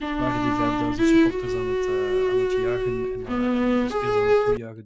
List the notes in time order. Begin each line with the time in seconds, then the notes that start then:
0.00 D4
0.98 E4
1.30 F#4
3.28 B3
3.90 G#4